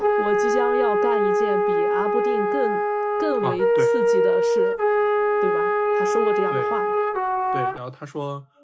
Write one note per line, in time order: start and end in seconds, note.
0.00 3.58 G#4
3.58 4.78 A#4
4.78 7.15 G#4
7.15 7.75 F#4